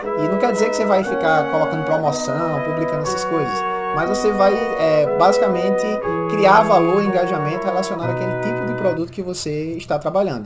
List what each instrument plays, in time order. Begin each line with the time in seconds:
0.00 tuba G#3, trombone E4, horn B4, trumpet E5
0.55 trombone D#4
1.02 tuba A#3, trombone C#4, horn C#5, trumpet F#5
2.02 tuba B3, trombone D#4, horn B4, trumpet D#5
2.54 trombone E4
3.03 tuba F#3, trombone F#4, trumpet C#5
3.52 horn A#4
4.00 tuba B3, horn B4, trumpet D#5
4.54 tuba A#3
5.02 tuba G#3, trombone B3, trumpet E5
5.50 tuba F#3, trumpet D#5
6.01 tuba E3, trombone G#4, trumpet C#5
7.03 tuba F#3, trombone F#4, horn A#4
7.52 trombone E4
8.01 tuba B2, trombone D#4, horn F#4, trumpet B4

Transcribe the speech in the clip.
E não quer dizer que você vai ficar colocando promoção, publicando essas coisas. Mas você vai é, basicamente criar valor e engajamento relacionado àquele tipo de produto que você está trabalhando.